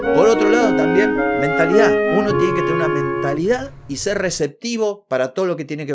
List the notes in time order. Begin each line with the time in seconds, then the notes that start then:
0.00 A#3 C#4 C#5 F#5
0.31 D#4 F#4 A#4
0.57 C4 D#4 G#4
1.15 C#4 F5
1.44 C#4
1.69 G#3 D#5
2.02 C4
2.27 C#3 F4 C#5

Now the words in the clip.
Por otro lado, también mentalidad. Uno tiene que tener una mentalidad y ser receptivo para todo lo que tiene que